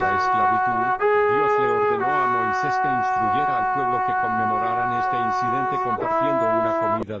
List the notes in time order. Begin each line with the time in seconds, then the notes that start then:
0.00 F#4
1.00 G#4
2.00 F#4
6.00 E4